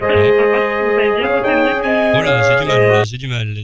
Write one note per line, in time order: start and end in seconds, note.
0.00 1.19 G#3
0.00 2.88 G#4
0.00 1.22 C5
0.00 1.22 D#5
1.21 1.41 C#4
1.21 1.85 C#5
1.21 1.43 F5
1.43 1.64 D#4
1.43 1.82 G5
1.64 1.83 C#4
1.82 2.24 C4
1.82 2.23 D#5
1.82 2.23 G#5
2.23 2.66 C#4
2.23 2.64 C#5
2.23 2.65 F5
2.66 3.04 G#3
2.66 3.04 C5
2.66 3.04 D#5
2.88 3.04 F#4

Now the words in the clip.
On va voir si vous avez bien retenu. Oh là, j'ai du mal là, j'ai du mal.